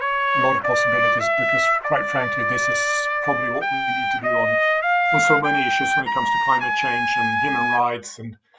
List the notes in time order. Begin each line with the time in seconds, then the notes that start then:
0.00 C#5
0.63 D5
1.19 E5
1.83 D5
3.61 G5
4.22 D#5
4.82 F5
5.43 G5
6.05 A#5
6.60 G#5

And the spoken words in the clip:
a lot of possibilities because, quite frankly, this is probably what we need to do on on so many issues when it comes to climate change and human rights and